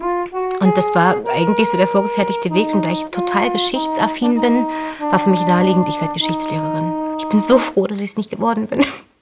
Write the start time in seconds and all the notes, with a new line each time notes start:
0.00 F4
0.31 F#4
0.60 G#4
1.23 A#4
2.47 D#4
3.10 F4
3.71 D#4
4.19 D4
4.32 D#4
4.97 D4
6.18 D#4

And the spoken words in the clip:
Und das war eigentlich so der vorgefertigte Weg. Und da ich total geschichtsaffin bin, war für mich naheliegend, ich werde Geschichtslehrerin. Ich bin so froh, dass ich es nicht geworden bin.